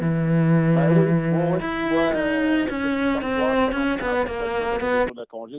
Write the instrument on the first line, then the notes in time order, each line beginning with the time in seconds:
cello
0.00 E3
1.60 E4
2.14 D#4
2.69 C#4
3.21 C4
3.71 C#4
4.00 B3
4.26 A#3
4.80 B3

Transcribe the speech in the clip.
Ben oui, oui, oui. Moi, euh, écoute, comme joueur, comme entraîneur, tu n'as pas le choix de donner des jours de congé.